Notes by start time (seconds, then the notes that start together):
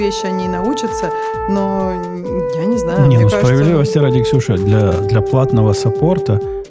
0.00 A4
2.22 B4
3.71 A4
4.44 G4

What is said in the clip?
вещи они и научатся, но я не знаю. Не, мне ну кажется- справедливости ради, Ксюша, для, для платного саппорта